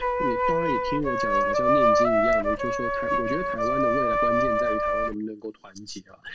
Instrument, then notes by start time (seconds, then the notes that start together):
flute
0.00 B4
1.03 C#5
1.53 D5
2.04 E5
2.43 D5
2.58 C#5
3.56 D5